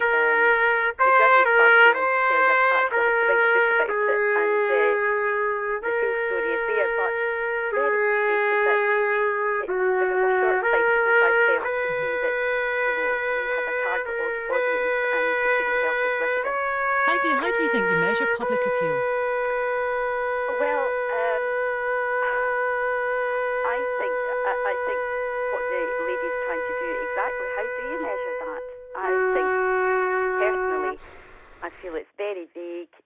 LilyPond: \new Staff \with { instrumentName = "trumpet" } { \time 4/4 \tempo 4 = 62 ais'4 c''8 ais'8 c''4 ais'4 | gis'2 ais'2 | gis'2 fis'4 ais'4 | b'2~ b'8 ais'8 b'4~ |
b'4 cis''4 ais'4 b'4~ | b'1~ | b'1~ | b'2 fis'2 | }